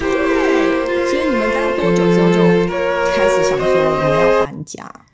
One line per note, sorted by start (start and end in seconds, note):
0.00 1.33 A#3
0.00 0.87 E4
0.00 0.87 G4
0.00 2.70 C5
0.87 3.10 F4
0.87 1.77 F4
1.33 1.78 A3
1.79 2.70 F3
1.79 2.67 A4
2.67 3.58 A#3
2.67 3.57 A#4
2.67 3.59 C#5
3.12 4.02 F#4
3.57 4.45 C4
3.57 4.45 C5
3.57 4.45 D#5
4.03 4.45 G#4